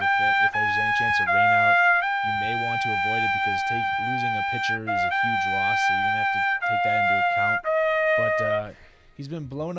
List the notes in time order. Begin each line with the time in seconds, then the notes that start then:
0.00 G5
0.52 G#5
1.26 F5
2.02 G5
4.86 F5
5.10 G5
6.61 F5
7.64 D#5